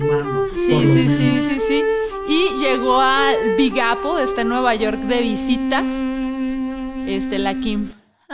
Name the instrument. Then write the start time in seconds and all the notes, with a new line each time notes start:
viola
0.00 A4
0.23 G4
0.54 F4
0.80 E4
1.05 D4
1.56 A4
2.10 G4
3.15 A4
3.70 G4
4.76 C4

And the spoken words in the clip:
manos. Sí, sí, sí, sí, sí. Y llegó al Big Apple, este Nueva York, de visita. Este, la Kim.